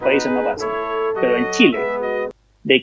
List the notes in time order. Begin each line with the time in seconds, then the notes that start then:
0.00 B3 D#4 F#4 B4
0.25 G#4
0.56 A3 E4 A4 C#5
1.15 F#3 F#4 D#5
1.71 G#3 B3 G#4 E5
2.00 F#4 D#5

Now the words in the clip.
países no pasa, pero en Chile, de